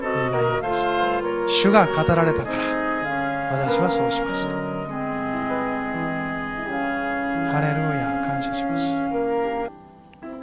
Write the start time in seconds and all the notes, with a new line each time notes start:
0.00 C4 F#4 A4 D#5
0.31 A#3 A#4
0.60 A3 F4 C5 F5
1.21 A#3 A#4 C#5
1.81 F#4
2.14 F4
2.43 C4 D#4 G#4 D#5
3.04 C#4 F5
3.64 A#3 A#4
4.27 F#3 D#5
4.86 G#3 C4 G#4
6.67 C#3 C#4 F5
8.50 C#4
9.10 A#3 A#4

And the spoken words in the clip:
いい内容です。主が語られたから私はそうしますと。ハレルーヤ感謝します。